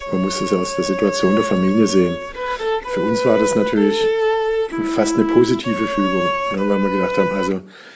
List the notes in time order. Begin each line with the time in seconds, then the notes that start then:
0.00 C#5
2.35 B4
2.58 A4
2.84 B4
3.75 A4
4.71 E4
5.63 C#5
6.57 B4